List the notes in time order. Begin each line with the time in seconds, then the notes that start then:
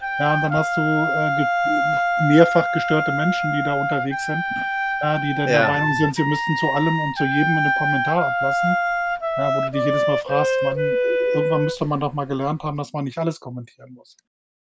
0.00 G5
0.49 F5
4.09 G5
5.60 A5
6.15 A#5
7.16 G5
8.16 F5
9.19 E5
9.72 D5
10.25 C5
10.75 B4